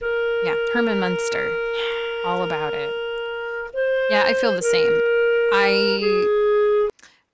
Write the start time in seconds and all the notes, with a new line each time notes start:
0.01 A#4
3.73 C5
4.61 A#4
6.00 G#4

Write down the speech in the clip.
Yeah, Herman Munster. All about it. Yeah, I feel the same. I